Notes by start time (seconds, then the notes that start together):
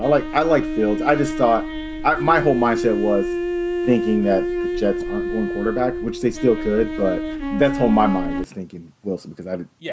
0.00 D#4
2.14 F4
6.34 D#4
7.39 C#4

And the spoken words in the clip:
I like I like Fields. I just thought I, my whole mindset was thinking that the Jets aren't going quarterback, which they still could, but that's how my mind was thinking Wilson because I Yeah.